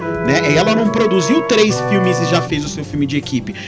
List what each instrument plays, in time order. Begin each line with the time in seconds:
0.00 tuba E3, trombone E4, horn G#4, trumpet B4
0.84 tuba C#3, horn A#4, trumpet C#5
1.67 tuba B2, trombone F#4, horn B4, trumpet D5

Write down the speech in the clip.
Né? Ela não produziu três filmes e já fez o seu filme de equipe.